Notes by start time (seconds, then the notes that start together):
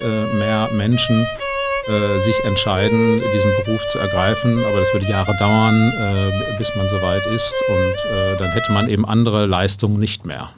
0.00 C#5
0.92 D#5
1.39 C#5
1.82 C5
2.74 A#4
3.19 C5
3.64 D5
4.55 C5
5.02 D#5
5.24 F5
6.14 D#5
6.61 D5
7.50 C5
7.93 D5
8.42 E5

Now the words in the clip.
äh, mehr Menschen äh, sich entscheiden, diesen Beruf zu ergreifen. Aber das würde Jahre dauern, äh, bis man soweit ist. Und dann hätte man eben andere Leistungen nicht mehr.